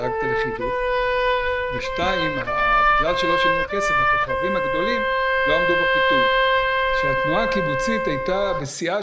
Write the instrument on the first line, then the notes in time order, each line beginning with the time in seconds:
oboe
0.00 A4
0.59 B4
1.82 C5
2.46 D5
3.06 C5
3.68 D5
4.27 C5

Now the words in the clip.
רק את הלכידות. ושתיים, בגלל שלא שילמו כסף, הכוכבים הגדולים לא עמדו בפיתוי. שהתנועה הקיבוצית הייתה בשיאה